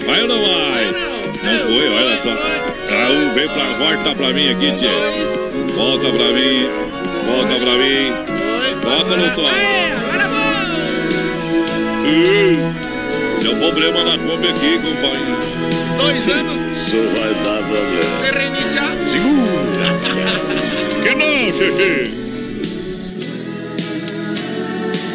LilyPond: <<
  \new Staff \with { instrumentName = "violin" } { \time 4/4 \tempo 4 = 87 cis''2 fis''4 f''4 | fis''4 f''4 dis''2 | cis''2 fis''2 | e''8 dis''2 e''4 fis''8~ |
fis''8 gis''2 fis''4 e''8~ | e''8 fis''2 gis''4.~ | gis''4. f''4 fis''4 f''8 | dis''8 cis''8 dis''2 cis''4 | }
  \new Staff \with { instrumentName = "violin" } { \time 4/4 gis'4 ais'4. c''8 cis''4~ | cis''2. c''4 | gis'2 cis''8 c''8 cis''8 dis''8 | cis''4. c''4 cis''4 b'8~ |
b'2. a'8 gis'8~ | gis'8 cis''4 b'2~ b'8~ | b'8 dis''4 cis''2~ cis''8 | c''8 cis''4. c''4 gis'4 | }
  \new Staff \with { instrumentName = "viola" } { \time 4/4 f'2 fis'4 gis'4 | fis'4 gis'4 ais'4 gis'8 fis'8 | f'4. dis'8 cis'4 fis'8 dis'8 | e'8 fis'16 gis'16 a'8 gis'2 fis'8~ |
fis'8 e'2 dis'4 e'8~ | e'4. dis'4 e'4.~ | e'8 dis'4 gis'4 ais'4 f'8 | gis'4 ais'8 fis'8 dis'8 gis'16 fis'16 f'4 | }
  \new Staff \with { instrumentName = "cello" } { \time 4/4 cis'4 ais4 dis'4 cis'8 b8 | ais4 gis4 fis4 gis4 | cis4 cis'8 b8 ais8 gis8 ais8 c'8 | cis'4 fis8 gis4 cis'4 dis'8~ |
dis'8 e'4 e4 b4 cis'8 | b8 a4 b4 e4 e'8 | dis'8 cis'8 c'8 cis'8 b8 ais4 gis8 | fis8 f8 fis8 dis8 gis4 cis4 | }
>>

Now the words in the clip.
vai ou não vai? Não foi, olha só. Aú, vem pra, volta pra mim aqui, tia. Volta pra mim, volta pra mim. Toca agora- no toca. Aê, agora Uh, Deu problema na Kombi aqui, companheiro. Dois anos. Isso vai dar problema. Se reiniciar. Segura. que não, Xexi.